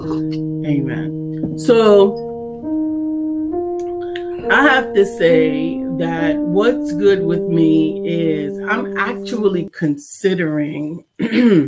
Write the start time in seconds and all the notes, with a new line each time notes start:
0.00 D#3
1.74 A#3
2.62 D#4
3.51 F4
4.42 A#3
5.27 C4
6.17 D4
7.07 G3